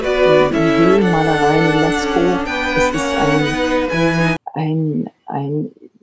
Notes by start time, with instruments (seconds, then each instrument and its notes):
0.00 cello B3, viola F#4, violin B4 D5
0.49 cello C#4, viola E4, violin A4 E5
1.01 viola D4, cello D4, violin F#5
1.99 cello C#4
2.45 cello B3, violin B4 G5
2.91 cello A#3, viola C#4, violin C#5 F#5
3.39 cello B3, viola D#4, violin B4
3.89 cello E3, viola E4, violin G#5
4.19 viola D#4